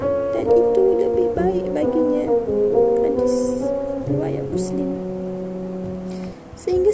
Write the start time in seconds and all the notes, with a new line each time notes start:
0.00 C#4
0.46 A#3
1.36 F#3
1.80 B3
2.26 A#3
2.46 G#3
2.72 A#3
3.14 B3
3.59 C#4
4.06 C#3
4.52 F#3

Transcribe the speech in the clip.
dan itu lebih baik baginya. Hadis riwayat Muslim. Sehingga